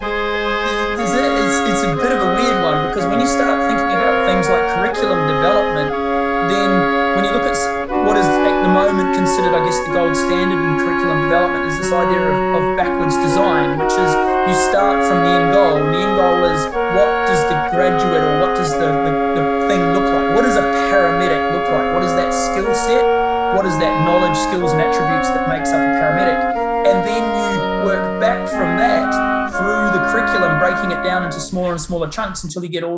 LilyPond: <<
  \new Staff \with { instrumentName = "flute" } { \time 4/4 \tempo 4 = 61 gis''4 f''4 fis''4 f''4~ | f''8 fis''8 gis''4 f''2 | fis''8 gis''8 a''4 gis''2 | ais''4 gis''4 fis''4 f''4 |
gis''4 fis''2 f''4~ | f''2. fis''4 | gis''4 fis''4 f''2 | dis''2 cis''2 | }
  \new Staff \with { instrumentName = "oboe" } { \time 4/4 c''4 cis''4 dis''4 cis''4~ | cis''4 dis''4 cis''2 | b'4 cis''2.~ | cis''4. b'8 ais'8 c''8 cis''4 |
dis''4 cis''4 dis''4 cis''4~ | cis''1 | c''4 cis''4 gis'4 ais'4~ | ais'4 gis'8 fis'8 f'2 | }
  \new Staff \with { instrumentName = "clarinet" } { \time 4/4 gis'1 | ais'4 gis'2. | fis'2 f'2 | fis'4 f'4 fis'4 gis'4~ |
gis'4 ais'4 gis'2~ | gis'2. ais'4 | dis'4 cis'2.~ | cis'4 c'4 gis2 | }
  \new Staff \with { instrumentName = "bassoon" } { \time 4/4 gis4 cis'4 c'4 cis'4 | c'8 ais8 c'4 cis'2 | d'4 cis'8 b8 cis'2 | fis4 cis'4 dis'4 cis'4 |
c'4 ais4 c'4 cis'4~ | cis'2 c'4 ais4 | gis4 ais8 c'8 cis'8 c'8 ais8 gis8 | fis4 gis4 cis2 | }
>>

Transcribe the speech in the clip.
It's, it's a bit of a weird one because when you mm. start thinking about things like curriculum development, then when you look at what is at the moment considered, I guess, the gold standard in curriculum development is this idea of, of backwards design, which is you start from the end goal. And the end goal is what does the graduate or what does the, the, the thing look like? What does a paramedic look like? What is that skill set? What is that knowledge, skills, and attributes that makes up a paramedic? And then you work back from that through the curriculum, breaking it down into smaller and smaller chunks until you get all